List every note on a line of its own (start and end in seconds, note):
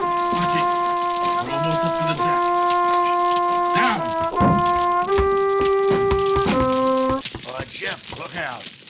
0.00 1.45 F4
1.45 2.17 E4
2.17 3.96 F4
3.96 4.32 E4
4.34 5.07 F4
5.07 6.49 G4
6.49 7.21 C4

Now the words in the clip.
Watch it. We're almost up to the deck. Now! Uh, Jip, look out.